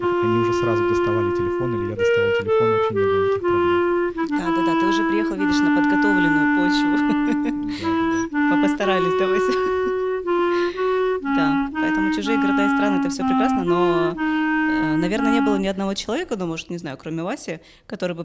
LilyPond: \new Staff \with { instrumentName = "clarinet" } { \time 4/4 \tempo 4 = 123 f'1 | ais'4 a'4 g'4 f'4~ | f'8 e'16 d'16 e'2 d'4~ | d'1 |
e'4 d'4 fis'2~ | fis'4 f'4 fis'4 cis'4 | dis'4 cis'2 c'4 | f'4 dis'2 cis'4 | }